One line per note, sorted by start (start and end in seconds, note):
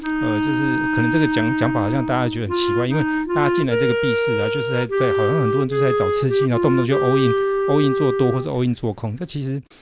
0.00 2.42 D#4
2.47 2.87 F4
2.87 3.25 D#4
3.25 3.66 F4
3.67 4.88 A#4
4.88 5.67 G4
5.67 6.27 G#4
6.27 6.47 G4
6.50 6.88 F4
6.88 8.49 G4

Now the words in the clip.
呃，就是可能这个讲讲法好像大家觉得很奇怪，因为大家进来这个币市啊，就是在在好像很多人就是在找刺激，然后动不动就 all in all in 做多或者 all in 做空，这其实